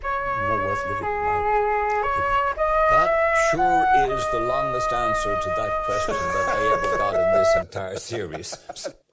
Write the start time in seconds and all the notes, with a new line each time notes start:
0.02 C#5
1.02 G#4
2.02 C#5
2.57 D#5
3.05 E5
3.56 F#5
4.07 D#5
6.09 C#5
7.11 E5